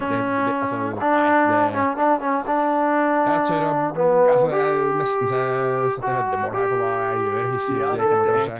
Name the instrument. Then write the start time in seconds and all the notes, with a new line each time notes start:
trombone
0.00 C#4
1.00 D4
1.72 C#4
1.96 D4
2.20 C#4
2.46 D4
3.95 B3
4.51 G4
6.02 F#4
6.53 G4
7.98 A4